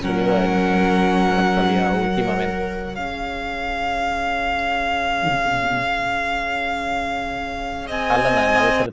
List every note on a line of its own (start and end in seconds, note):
0.00 2.97 F#3
0.00 1.97 C#4
0.00 1.97 A#4
0.00 2.95 F#5
1.97 2.97 A#4
1.97 7.87 C#5
2.95 7.89 C#4
2.95 8.86 G#4
2.95 7.87 F5
7.87 8.86 C4
7.87 8.85 D#5
7.87 8.86 G#5